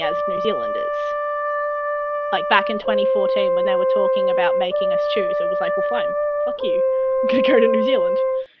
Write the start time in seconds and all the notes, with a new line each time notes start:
0.00 D5
2.83 C5
4.70 D5
6.58 C5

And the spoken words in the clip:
as New Zealanders. Like back in 2014 when they were talking about making us choose, it was like, well, fine, fuck you. I'm gonna go to New Zealand.